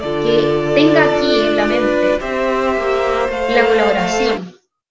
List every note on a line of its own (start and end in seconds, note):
0.00 1.11 D3
0.00 2.19 F4
0.00 1.67 A4
0.00 2.18 D5
1.11 2.20 D4
1.68 2.20 B4
2.19 2.76 C4
2.19 3.28 G4
2.19 4.37 C5
2.19 3.30 E5
2.76 3.28 A#3
3.28 4.37 A3
3.28 4.37 A4
3.28 4.37 F5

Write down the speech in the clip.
que tenga aquí en la mente la colaboración,